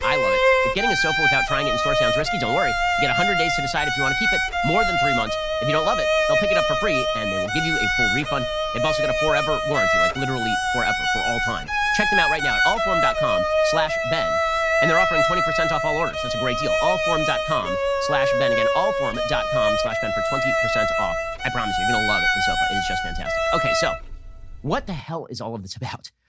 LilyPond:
\new Staff \with { instrumentName = "violin" } { \time 4/4 \tempo 4 = 80 c''4 g''4 dis''4 f''4~ | f''4 fis''4 f''4 dis''4~ | dis''2 fis''4 dis''4~ | dis''4 e''8 fis''2 gis''8~ |
gis''8 fis''8 e''8 dis''4 e''4.~ | e''4. dis''2 cis''8~ | cis''4. dis''4 e''4.~ | e''8 fis''2~ fis''8 e''4 | }